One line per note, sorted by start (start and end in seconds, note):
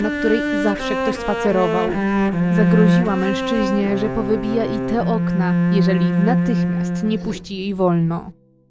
0.00 0.77 D4
0.78 1.14 C4
1.14 1.50 A#3
1.50 1.89 A3
1.94 2.32 G3
2.32 3.06 F3
3.06 3.83 C4
3.86 4.98 C3
4.98 7.29 F3